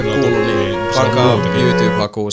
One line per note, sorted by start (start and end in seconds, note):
0.00 0.33 C#4
0.00 1.04 F4
0.00 0.66 G#4
0.00 2.04 C#5
0.33 0.67 C4
0.69 1.33 A#3
0.69 1.35 A#4
1.06 1.37 F#4
1.33 2.01 F3
1.33 2.04 G#4
1.33 2.03 B4